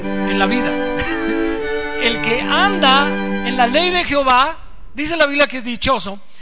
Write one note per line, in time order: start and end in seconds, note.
0.00 0.53 G3
0.00 1.06 D4
0.00 1.08 B4
0.00 1.59 G5
0.53 1.05 B3
1.06 1.60 C#4
1.06 1.59 E4
1.06 2.38 A4
1.59 3.97 D4
1.59 2.12 D4
1.59 2.38 F#5
2.12 2.38 D3
2.38 3.97 G3
2.38 3.96 B4
2.38 3.98 G5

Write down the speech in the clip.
en la vida. El que anda en la ley de Jehová, dice la Biblia que es dichoso,